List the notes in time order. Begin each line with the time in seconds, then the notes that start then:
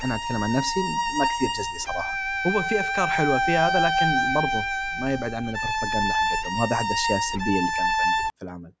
0.00 A#5
1.86 G5
5.54 A5
6.44 A#5
7.39 A5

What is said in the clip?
أنا أتكلم عن نفسي ما كثير جزلي صراحة. هو في أفكار حلوة في هذا لكن برضو ما يبعد عن البروباغندا حقتهم. وهذا أحد الأشياء السلبية اللي كانت عندي في العمل.